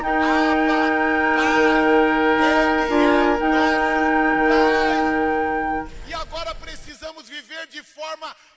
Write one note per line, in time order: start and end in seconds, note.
0.00 1.49 D#4
0.00 2.86 D#4
0.00 5.89 A#4
0.00 2.88 G5
1.53 2.37 D#3
2.37 2.86 D#4
2.88 3.38 D4
2.88 3.37 F4
2.88 3.37 G#5
3.38 5.86 D#4
3.38 4.35 D#4
3.38 5.87 G5
4.35 5.84 D#3